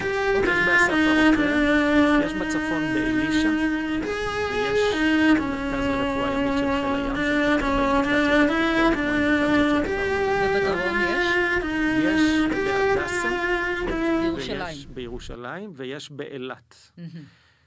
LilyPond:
\new Staff \with { instrumentName = "cello" } { \time 4/4 \tempo 4 = 134 g'4 f'4 dis'4 d'4~ | d'4 dis'2.~ | dis'4 gis'2 dis'4 | cis'1 |
d'4 cis'4 d'4 e'4 | d'2 g'2 | f'2 dis'2 | g'4 f'2 e'4 | }